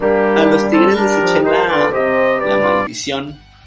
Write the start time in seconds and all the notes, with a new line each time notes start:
0.00 G3 A#3 D4 G4
0.72 C4 A4
0.95 D4 G4 A#4
1.21 F3
1.42 D#3 D#4 C5
1.67 D3 F4 B4 D5
1.90 C3 G4 C5 D#5
2.38 G2 B4 D5
2.62 F4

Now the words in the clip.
A los Tigres les eché la, la maldición